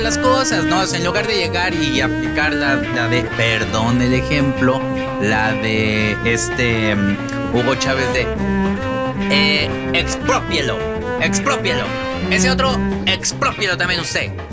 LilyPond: \new Staff \with { instrumentName = "cello" } { \time 4/4 \tempo 4 = 147 d'4 dis'4 ais2 | dis'2 d'4 e'4 | f'4 c'2.~ | c'2~ c'8 f'4.~ |
f'8 e'8 d'8 cis'4 d'8 c'8 b8 | a8 g4 c'4 g4 c8~ | c8 c'8 d'8 e'8 a4 b8 g8 | a8 b8 c'4 fis4 g4 | }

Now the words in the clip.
las cosas, ¿no? O sea, en lugar de llegar y aplicar la, la de, perdón el ejemplo, la de este Hugo Chávez de, eh, expropielo, expropielo. Ese otro, expropielo también usted.